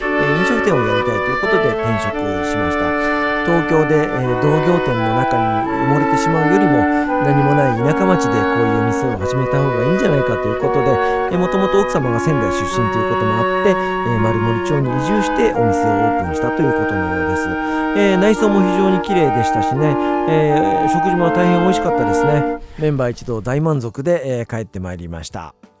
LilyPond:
<<
  \new Staff \with { instrumentName = "flute" } { \time 4/4 \tempo 4 = 85 d''2 e''4 fis''4~ | fis''2. g''4 | a''4 fis''4 g''4 fis''4~ | fis''4 dis''2 fis''4 |
gis''2 ais''2~ | ais''4 gis''4 f''4 g''4~ | g''2 gis''4 g''4 | gis''4 g''4 f''2 | }
  \new Staff \with { instrumentName = "oboe" } { \time 4/4 a'4 b'8 d''4 cis''8 d''4~ | d''2 b'2 | a'2 b'4 cis''4~ | cis''4 b'2 cis''4 |
dis''4 cis''2.~ | cis''4 b'4 ais'2~ | ais'1~ | ais'2 c''4 ais'4 | }
  \new Staff \with { instrumentName = "clarinet" } { \time 4/4 fis'2 a'2~ | a'2 fis'4 e'4~ | e'4 d'2 cis'4~ | cis'4 fis'2.~ |
fis'4 f'4 fis'2 | f'4 dis'4 d'4 dis'4~ | dis'2 f'4 dis'4 | f'4 dis'2 d'4 | }
  \new Staff \with { instrumentName = "bassoon" } { \time 4/4 d'8 cis'8 b4 a4 d'4~ | d'2 dis'4 e'4 | cis'4 d'4 b4 ais4~ | ais4 b2 ais4 |
b4 cis'4 fis2~ | fis4 gis4 ais4 dis4~ | dis4 dis'4 d'4 dis'4 | d'4 dis'4 a4 ais4 | }
>>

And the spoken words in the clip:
え飲食店をやりたいということで転職しました。東京で、えー、同業店の中に埋もれてしまうよりも何もない田舎町でこういう店を始めた方がいいんじゃないかということでもともと奥様が仙台出身ということもあって、えー、丸森町に移住してお店をオープンしたということのようです、えー、内装も非常に綺麗でしたしね、え、食事も大変美味しかったですね。メンバー一同大満足で、え、帰ってまいりました。